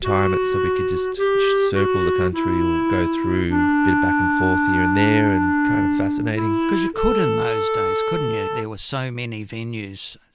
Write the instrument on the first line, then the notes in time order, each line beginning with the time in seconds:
clarinet
0.02 F#4
1.16 G4
1.72 F#4
2.31 E4
3.47 D4
6.34 E4
6.93 A4